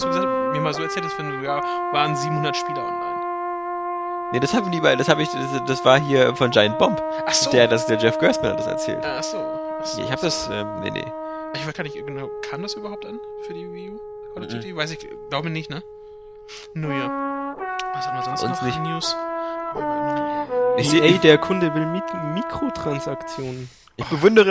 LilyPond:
\new Staff \with { instrumentName = "trombone" } { \time 4/4 \tempo 4 = 82 c'4 g'4 f'2~ | f'1~ | f'4 dis'2.~ | dis'1 |
gis'1~ | gis'2. cis'4 | fis'2 e'4 d'4 | b8 e'2.~ e'8 | }